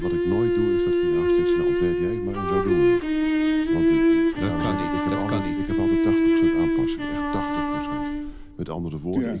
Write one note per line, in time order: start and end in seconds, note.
0.00 2.33 F4
2.35 2.67 G4
2.67 3.00 F4
3.02 3.66 D#4
3.66 4.33 E4
4.35 5.68 D4
5.68 6.98 E4
6.98 8.31 D4